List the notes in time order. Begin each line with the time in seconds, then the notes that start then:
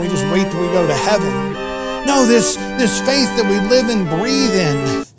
0.00 G3 G4 D5 A#5
0.50 A3 C5
1.01 G3 A#4
1.53 C4 D#5 A5
2.03 D4 F#4 D5
2.53 G3 D4 B4 G5
4.03 A3 A4 E5
4.27 G3
4.56 A3 C#4
4.80 G4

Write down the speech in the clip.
We just wait till we go to heaven. No, this, this faith that we live and breathe in